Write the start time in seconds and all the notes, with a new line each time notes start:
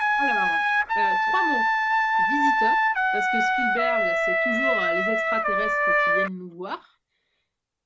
0.00 G#5
0.89 A5
2.95 F#5
3.77 E5
5.43 D5